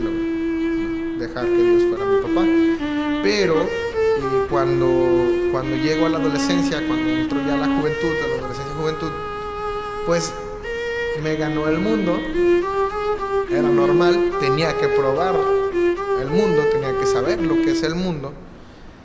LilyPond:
\new Staff \with { instrumentName = "viola" } { \time 4/4 \tempo 4 = 107 e'2~ e'8 f'4 g'8 | e'4 d'4 ais'16 d'16 ais'8 a'8 g'8 | f'2 dis'4 cis'4 | dis'4 cis'4 ais'4 gis'4~ |
gis'2. ais'4 | dis'2 f'8 g'8 gis'8 g'8 | f'4. g'8 gis'4 g'4 | f'8 g'8 a'4 g'8. f'16 e'4 | }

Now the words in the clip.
lo veo. Dejar que Dios fuera mi papá. Pero eh, cuando, cuando llego a la adolescencia, cuando entró ya la juventud, a la adolescencia juventud, pues me ganó el mundo, era normal, tenía que probar el mundo, tenía que saber lo que es el mundo.